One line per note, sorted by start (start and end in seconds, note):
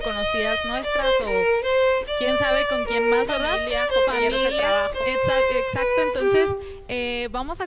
0.00 0.82 D#5
0.83 1.02 D5
1.02 1.22 C5
1.26 1.62 A#4
1.62 2.03 C5
2.07 2.85 D5
2.85 3.26 A#4
3.28 3.69 D#5
3.70 3.90 D5
3.90 4.10 C5
4.11 4.31 A#4
4.31 4.51 C5
4.51 4.92 D5
4.94 5.75 C5
5.75 6.16 B4
6.19 6.60 G4